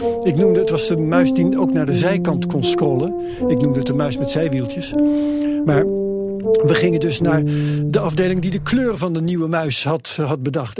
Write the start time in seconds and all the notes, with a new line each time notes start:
0.00 A#3
0.37 A3
1.12 C4
1.87 F3
2.62 F4
3.40 B3
4.14 C#4
4.92 D4
5.71 G3
6.43 A3
7.19 D3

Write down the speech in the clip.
Ik noemde het was de muis die ook naar de zijkant kon scrollen. Ik noemde het de muis met zijwieltjes. Maar we gingen dus naar de afdeling die de kleur van de nieuwe muis had, had bedacht.